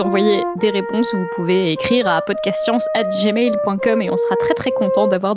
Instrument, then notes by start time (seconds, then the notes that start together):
horn
0.00 F4
0.58 A#4
1.74 C5
2.00 D5
2.32 D#5
3.44 D5
3.77 C5
4.03 A#4
4.62 C5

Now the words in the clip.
envoyer des réponses, vous pouvez écrire à podcastscience@gmail.com et on sera très très content d'avoir